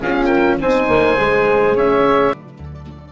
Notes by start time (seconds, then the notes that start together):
0.00 C#4 F4 G#4 F5
0.25 A#4 G5
0.60 C4 D#4 C5 G#5
0.87 A#3
1.16 G#3 G#4
1.75 C#4 C#5 E5